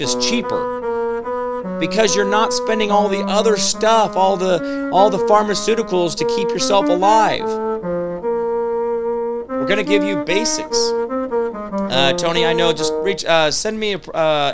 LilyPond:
\new Staff \with { instrumentName = "bassoon" } { \time 4/4 \tempo 4 = 146 b,4 b4 ais4 b4 | fis4 b2 g4~ | g4 gis2 cis'4 | c'8 ais8 gis2 ais4 |
c'8 d'8 dis'4 a4 f4 | ais2. c'4 | d'4 dis'4 ais4 c'8 ais8 | gis8 g8 f4 ais4 dis4 | }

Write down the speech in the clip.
is cheaper because you're not spending all the other stuff, all the all the pharmaceuticals to keep yourself alive. We're going to give you basics. Uh, Tony, I know. Just reach, uh, send me a, uh,